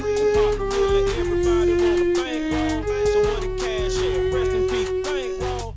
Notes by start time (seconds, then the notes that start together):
0.00 G#4
0.58 G4
1.15 F4
2.25 D#4
2.81 G#4
3.36 F#4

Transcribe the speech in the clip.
and popped the wheelie. Everybody want a bankroll, so where the cash at? Rest in peace, bankroll.